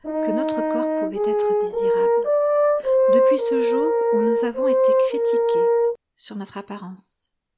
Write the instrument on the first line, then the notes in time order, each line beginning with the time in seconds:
horn
0.04 D#4
1.13 G#4
1.73 A#4
2.24 D5
2.83 C5
3.38 A#4
4.54 C5
5.10 A#4